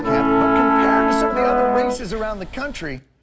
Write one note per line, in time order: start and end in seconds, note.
0.00 0.65 A2
0.00 1.31 C#4
0.00 1.96 E4
0.00 1.32 A4
0.66 1.31 A3
1.31 1.95 G#3
1.31 1.96 B3
1.31 1.98 B4